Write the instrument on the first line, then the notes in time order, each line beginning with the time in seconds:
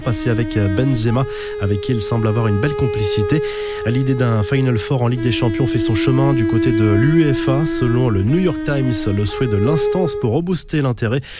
viola
0.00 D#4
1.07 G#4
5.16 E4
8.28 D#4
9.28 G#4